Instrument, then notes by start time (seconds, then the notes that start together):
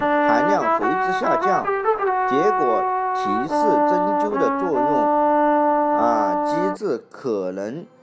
trombone
0.00 D4
0.60 E4
0.82 F#4
1.23 E4
1.41 F#4
1.64 G4
1.84 A4
1.98 G4
2.06 F#4
3.48 D4
4.32 C#4
4.72 D4